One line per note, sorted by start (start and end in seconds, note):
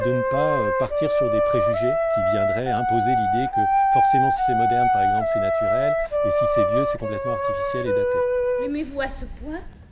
0.00 0.87 C5
0.89 1.73 D5
1.73 2.60 E5
2.63 3.50 F#5
3.51 4.36 G5
4.36 5.20 F#5
5.20 6.07 E5
6.10 6.97 D5
7.01 7.84 C#5
7.84 8.71 B4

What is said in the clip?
de ne pas euh, partir sur des préjugés qui viendraient imposer l'idée que forcément si c'est moderne par exemple c'est naturel et si c'est vieux c'est complètement artificiel et daté. L'aimez-vous à ce point?